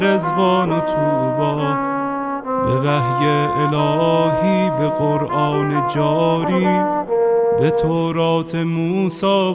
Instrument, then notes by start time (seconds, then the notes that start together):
trombone
0.00 D#4
0.22 F4
0.68 D#4
1.57 C#4
2.43 C4
2.85 F4
3.76 D#4
5.28 F4
5.51 G4
5.73 F4
5.95 D#4
6.43 D4
6.49 C4
6.63 D4
7.06 A#3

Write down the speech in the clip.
رزوان و توبا به وحی الهی به قرآن جاری به تورات موسا